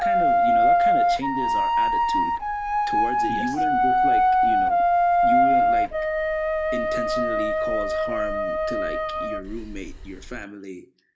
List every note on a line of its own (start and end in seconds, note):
0.00 1.18 F5
1.21 2.39 A#5
2.39 3.54 G#5
3.54 4.69 F#5
4.69 5.87 F5
5.90 9.43 D#5